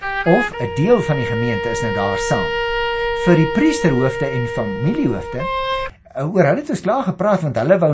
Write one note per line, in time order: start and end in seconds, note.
0.01 0.24 G4
0.24 0.50 G#4
0.52 5.38 A#4
5.38 5.89 C5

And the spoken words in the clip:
of 'n deel van die gemeente is nou daar saam vir die priesterhoofde en familiehoofde uh, oor hulle het ons klaar gepraat want hulle wou